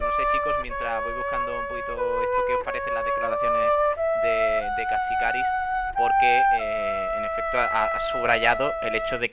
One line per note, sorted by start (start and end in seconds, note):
0.00 0.65 D5
0.69 1.97 C#5
1.97 2.63 B4
2.65 3.28 C#5
3.28 3.94 D5
3.96 4.60 E5
4.60 5.92 F#5
5.95 6.58 G5
6.58 9.22 E5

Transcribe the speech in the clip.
No sé, chicos, mientras voy buscando un poquito esto, ¿qué os parecen las declaraciones de, de Katsikaris? Porque eh, en efecto ha, subrayado el hecho de